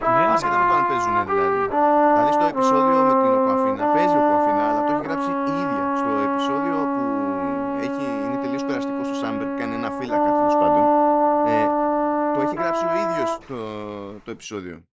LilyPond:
\new Staff \with { instrumentName = "trombone" } { \time 4/4 \tempo 4 = 143 e'4 f'2 g'4 | d'2 c'2~ | c'4 d'2. | cis'1~ |
cis'1~ | cis'1 | d'1~ | d'2 e'2 | }